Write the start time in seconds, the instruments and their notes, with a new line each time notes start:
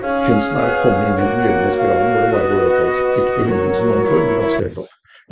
0.00 double bass C#4, cello G#4, horn C#5, flute F5
0.61 double bass B3
1.16 double bass A#3, cello F#4, flute F#5
1.76 flute F5
2.31 double bass B3, horn B4, flute D#5
3.46 double bass F#3, horn A#4, flute C#5
4.04 cello E4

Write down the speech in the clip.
kunsten er å komme inn i den gylne spiralen hvor det bare går oppover. Ikke til himmelen som noen tror, men ganske høyt opp.